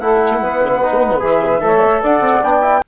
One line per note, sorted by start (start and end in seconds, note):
0.00 0.40 A3
0.00 0.81 E4
0.00 0.40 A4
0.00 1.21 F#5
0.41 1.22 B3
0.41 1.62 B4
0.82 1.19 D#4
1.19 1.62 E3
1.19 1.60 G#4
1.19 2.02 E5
1.60 2.02 A3
1.60 2.41 A4
1.60 2.01 C#5
2.01 2.20 D4
2.01 2.81 D5
2.01 2.43 F#5
2.20 2.40 C4
2.42 2.82 B3
2.42 2.61 D4
2.42 2.82 G5
2.61 2.81 E4